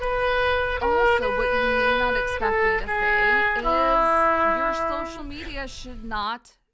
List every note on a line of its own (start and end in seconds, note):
0.00 0.80 B4
0.80 1.20 A#4
1.21 2.40 B4
2.40 2.80 A4
2.87 3.63 G#4
3.63 5.23 E4